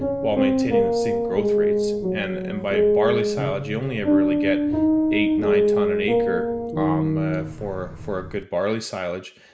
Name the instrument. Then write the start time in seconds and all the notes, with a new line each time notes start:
tuba
0.00 C#4
0.35 C4
0.70 A#3
1.35 G#3
2.02 F#3
2.71 G#3
3.37 C#3
4.04 D4
4.72 D#4
5.41 G#3
6.07 A#3
6.73 D#3